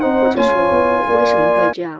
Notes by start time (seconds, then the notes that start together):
0.00 C4 D#4 C5 F#5
0.33 C#4 F4 C#5 G#5
0.70 B3
1.06 A#3 D5